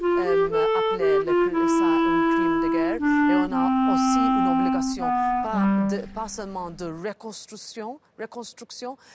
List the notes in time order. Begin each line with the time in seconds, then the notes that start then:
0.00 F4
0.24 G4
0.49 A4
0.99 G4
1.25 F4
1.50 E4
2.97 D4
3.48 C4
4.96 B3
5.50 G3